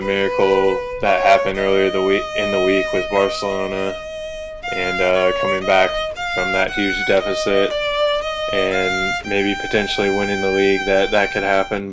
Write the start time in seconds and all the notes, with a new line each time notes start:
0.00 B4
1.04 C#5
1.54 D#5
4.62 F5
5.14 C#5
5.61 D#5
6.15 F5
6.67 F#5
7.19 D#5
7.70 D5
8.21 D#5
8.71 F5
9.24 G5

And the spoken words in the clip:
miracle that happened earlier the week in the week with Barcelona and uh, coming back from that huge deficit and maybe potentially winning the league that that could happen,